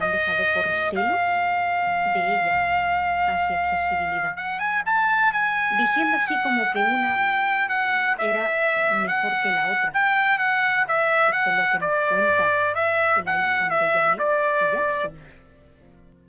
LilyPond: \new Staff \with { instrumentName = "trumpet" } { \time 4/4 \tempo 4 = 127 dis''2 f''2~ | f''1~ | f''4~ f''16 fis''8 gis''8 a''4 gis''8.~ | gis''4~ gis''16 fis''4 g''4.~ g''16~ |
g''16 fis''4 e''2 fis''8.~ | fis''4 g''4 fis''4 e''4 | fis''4 d''2 e''4 | fis''4 e''4 d''2 | }